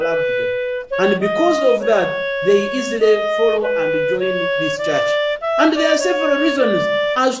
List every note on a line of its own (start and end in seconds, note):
0.00 0.86 B4
0.90 1.20 C#5
1.20 1.80 D#5
1.80 3.00 C#5
3.00 3.60 D#5
3.61 4.19 B4
4.19 4.78 C#5
4.78 5.38 D5
5.41 5.71 E5
5.74 5.99 D5
5.99 6.58 C#5
6.58 7.18 D5